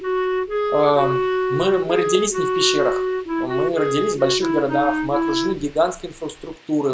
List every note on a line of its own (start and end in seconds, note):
0.00 0.46 F#4
0.47 0.93 G#4
0.94 1.86 F#4
1.86 2.31 G#4
2.31 3.23 F#4
3.24 3.47 E4
3.47 3.70 F#4
3.72 4.17 G#4
4.17 4.39 F#4
4.39 4.62 E4
4.66 5.09 D#4
5.09 5.55 E4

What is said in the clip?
э, мы, мы родились не в пещерах, мы родились в больших городах, мы окружены гигантской инфраструктурой,